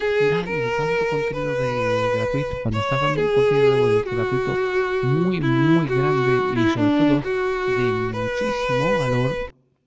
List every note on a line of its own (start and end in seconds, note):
0.00 0.44 G#4
0.45 1.32 A#4
1.32 2.68 B4
2.73 3.16 C#5
3.16 4.05 G#4
4.05 5.41 F#4
5.41 5.86 E4
5.89 6.55 F#4
6.55 6.76 E4
6.76 7.21 D4
7.24 8.12 F#4
8.12 9.48 B4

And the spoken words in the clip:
dando tanto contenido de gratuito, cuando estás dando un contenido de gratuito muy, muy grande y sobre todo de muchísimo valor,